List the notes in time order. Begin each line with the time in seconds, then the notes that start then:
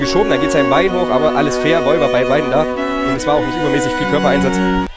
0.00 A#3 C#4 F#4 C#5
0.84 B3 D#5
2.75 C#4 E5
3.17 D#4 B4 F#5
4.01 F#3 C#4
4.44 A#4